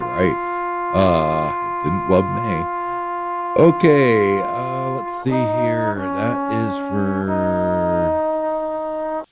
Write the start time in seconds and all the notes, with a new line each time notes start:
0.00 F4
5.30 D#4
5.96 C#4
7.26 D#4